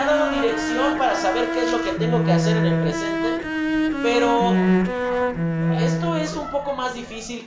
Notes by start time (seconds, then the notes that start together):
0.00 C#4
0.48 D#4
0.98 E4
1.96 E3
2.90 E4
3.43 D#4
3.91 C#4
4.39 F#3
4.85 B3
5.35 E3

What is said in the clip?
ha dado dirección para saber qué es lo que tengo que hacer en el presente, pero esto es un poco más difícil